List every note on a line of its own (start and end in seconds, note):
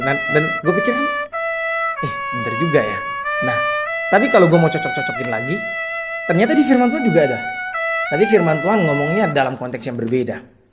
0.00 0.63 E5
0.64 1.28 D5
1.32 1.96 E5
1.96 3.23 C#5
3.23 3.86 D5
3.86 4.50 E5
4.52 5.15 F#5
5.15 6.44 E5
6.44 7.73 F#5
7.73 8.06 E5
8.06 8.21 F#5
8.21 8.36 G5
8.36 9.33 E5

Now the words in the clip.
Nah, dan gue pikir kan, eh bener juga ya. Nah, tapi kalau gue mau cocok-cocokin lagi, ternyata di Firman Tuhan juga ada. Tapi Firman Tuhan ngomongnya dalam konteks yang berbeda.